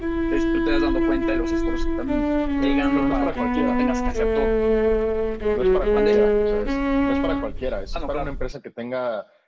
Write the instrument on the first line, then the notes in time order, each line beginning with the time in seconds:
viola
0.00 E4
2.06 D4
2.47 C#4
3.35 B3
4.14 A3
5.41 G#3
5.59 F#3
5.82 G#3
6.66 C#4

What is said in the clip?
Entonces tú te das dando cuenta de los esfuerzos que están llegando para, que tú no tengas que hacer todo. No es para cualquiera, o sea, es, no es para cualquiera, es, ah, para una empresa que tenga,